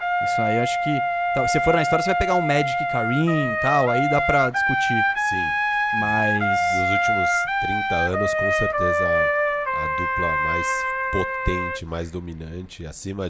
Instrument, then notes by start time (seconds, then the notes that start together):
trumpet
0.00 F5
3.26 D#5
3.87 F5
4.53 G5
5.15 G#5
6.39 F5
7.46 G5
8.12 D#5
8.73 D5
9.65 C5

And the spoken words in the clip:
Isso aí eu acho que. Tá, se for na história, você vai pegar um Magic Karim e tal, aí dá pra discutir. Sim. Mas. Dos últimos 30 anos, com certeza a, dupla mais potente, mais dominante, acima